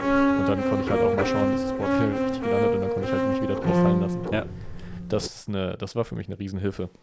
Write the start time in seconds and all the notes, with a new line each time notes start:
0.00 C#4
0.56 C4
0.89 A#3
1.21 C4
1.82 C#4
2.12 C4
2.42 A#3
3.02 C4
3.64 F3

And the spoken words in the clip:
Und dann konnte ich halt auch mal schauen, ist das Board wieder richtig gelandet und dann konnte ich halt mich wieder drauf fallen lassen. Ja. Das, ist eine, das war für mich eine Riesenhilfe.